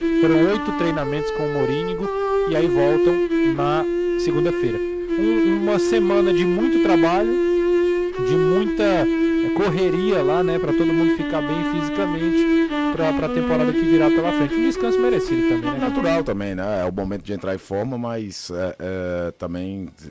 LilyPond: \new Staff \with { instrumentName = "viola" } { \time 4/4 \tempo 4 = 118 e'4 d'4 a'2 | g'4 f'4. e'8 f'4~ | f'2 e'4 f'4~ | f'4 e'4 f'2 |
fis'4 e'2 fis'4~ | fis'4 e'4 d'2 | e'4 d'8 cis'8 b4 e'4 | d'8 e'8 fis'4 e'8. d'16 cis'4 | }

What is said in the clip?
Foram oito treinamentos com o Morínigo e aí voltam na segunda-feira. Um, uma semana de muito trabalho, de muita correria lá, né, para todo mundo ficar bem fisicamente para a temporada que virá pela frente. Um descanso merecido também, né? Natural também, né? É o momento de entrar em forma, mas é, é, também